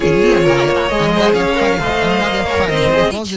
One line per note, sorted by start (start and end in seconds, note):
0.00 0.22 C#4
0.00 0.89 F4
0.00 0.43 G#4
0.00 0.87 C#5
0.25 0.46 C4
0.43 0.91 A#3
0.43 0.66 A#4
0.66 1.10 C#5
0.87 1.33 G#3
0.87 1.55 G#4
0.87 1.32 D#5
1.14 1.34 C5
1.33 1.78 C#4
1.33 1.79 C#5
1.33 2.68 F5
1.55 1.78 A#4
1.79 2.23 A3
1.79 2.46 C5
1.79 2.45 D#5
2.23 2.67 A#3
2.45 2.91 A#4
2.45 2.68 C#5
2.68 3.11 C4
2.68 3.11 C5
2.68 3.11 D#5
2.92 3.11 G#4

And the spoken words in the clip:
E lì andavi, a, andavi Eh, a fare, andavi a Eh, fare dillo, quelle cose